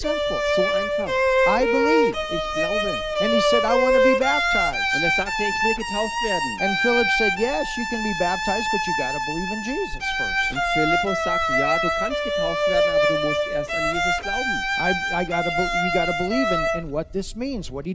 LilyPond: \new Staff \with { instrumentName = "violin" } { \time 4/4 \tempo 4 = 114 d''2 c''4 ais'4 | dis''2 d''4 c''4 | f''4 g''4 a''4 ais''4~ | ais''8 g''4. a''2~ |
a''2. g''4 | f''4 e''2 d''4~ | d''2 e''8 f''8 g''4~ | g''4 f''2 e''4 | }